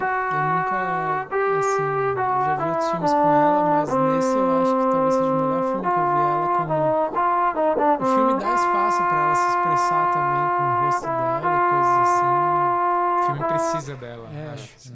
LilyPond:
\new Staff \with { instrumentName = "trombone" } { \time 4/4 \tempo 4 = 139 fis'2. g'4~ | g'4 fis'4 e'4 d'4~ | d'4 c'2.~ | c'4. f'2 dis'8~ |
dis'8 f'4 dis'8 d'8 c'4 f'8~ | f'1~ | f'4. e'4 f'4.~ | f'2. e'4 | }